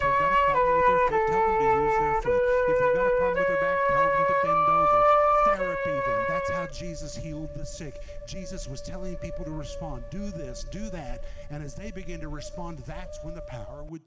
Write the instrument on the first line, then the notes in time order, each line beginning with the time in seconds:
flute
0.00 C#5
0.54 B4
1.11 A4
2.24 B4
3.35 C#5
4.44 D5
5.58 C#5
6.68 D5